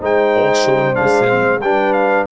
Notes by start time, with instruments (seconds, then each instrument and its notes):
0.00 tuba G#3, trombone D#4, horn C5, trumpet G5
0.63 tuba G3
0.94 tuba G#3, trombone D4, trumpet F5
1.27 trombone C4
1.61 tuba G3, trombone D4, horn B4, trumpet G5
1.92 trumpet F5